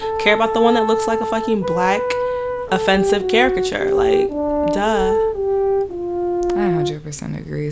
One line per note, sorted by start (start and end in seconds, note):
0.00 1.60 A4
1.60 2.68 B4
2.68 2.92 A4
2.92 3.19 G4
3.19 3.72 F#4
3.77 4.29 G4
4.29 4.82 D4
4.82 5.34 A4
5.34 5.88 G4
5.89 6.96 F4